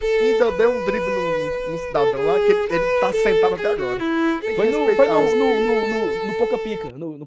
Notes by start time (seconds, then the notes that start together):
0.01 A4
0.44 B4
1.94 A4
2.16 G#4
2.69 B4
3.12 A4
3.57 G#4
3.78 F#4
3.99 E4
4.41 A4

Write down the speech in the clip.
ainda deu um drible num, num- num cidadão lá que ele, ele tá sentado até agora. Tem que Foi, no, foi no, os- no, no, no, no Pouca Pica, no, no